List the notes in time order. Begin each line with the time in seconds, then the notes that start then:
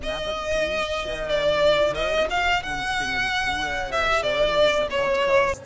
0.02 D#5
1.28 D5
1.94 D#5
2.30 F5
2.63 F#5
3.91 E5
4.22 D5
4.90 C#5